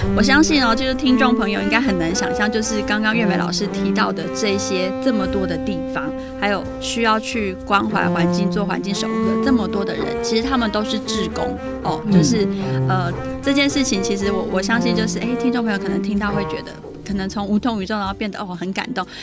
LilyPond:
\new Staff \with { instrumentName = "double bass" } { \time 4/4 \tempo 4 = 114 g4 c'4 a4 d'8 c'8 | b4 c'4 f4 g4 | c'1~ | c'2. f4~ |
f4 a2 ais4 | dis'8 c'8 a8 b8 c'8 dis8 f8 g8 | c4 c'8 cis'8 c'8 ais8 a8 g8 | f4 ais4 g4 dis4 | }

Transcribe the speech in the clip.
我相信哦，就是听众朋友应该很难想象，就是刚刚月梅老师提到的这些这么多的地方，还有需要去关怀环境、做环境守护的这么多的人，其实他们都是志工哦。就是、呃，这件事情其实我我相信，就是哎，听众朋友可能听到会觉得，可能从无动于衷，然后变得哦很感动，